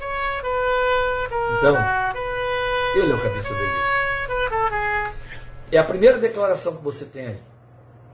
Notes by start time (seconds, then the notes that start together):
0.00 C#5
0.43 B4
1.30 A#4
1.72 F#4
2.14 B4
3.43 C#5
4.28 B4
4.50 A4
4.70 G#4